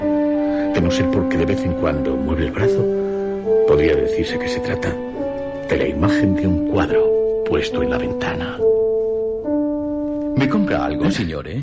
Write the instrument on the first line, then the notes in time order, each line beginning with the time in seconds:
tuba
0.00 D4
0.81 C4
2.58 G3
3.43 A3
4.27 B3
5.15 C#4
6.00 D4
6.88 A3
7.71 B3
8.58 A3
9.44 D4